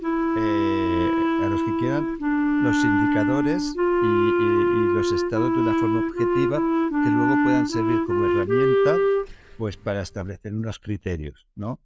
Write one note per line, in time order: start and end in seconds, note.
0.00 2.17 E4
2.18 3.74 D4
3.74 5.31 F4
5.31 6.10 E4
6.13 6.52 F4
6.52 6.90 E4
6.90 7.68 D4
7.68 8.06 E4
8.06 8.45 F4
8.46 9.25 G4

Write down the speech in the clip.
eh, a los que quieran, los indicadores y, y, los estados de una forma objetiva que luego puedan servir como herramienta pues para establecer unos criterios ¿no?